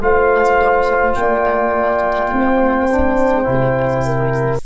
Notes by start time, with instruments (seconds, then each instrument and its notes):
0.00 tuba A3, trombone F4, horn C5, trumpet F5
1.14 tuba A#3, horn D5, trumpet G5
2.32 tuba C4, horn C5
2.91 trombone D4
3.43 tuba C3, trombone E4
4.05 horn A#4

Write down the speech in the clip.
Also doch, ich habe mir schon Gedanken gemacht und hatte mir auch immer ein bisschen was zurückgelegt. Also es war jetzt nicht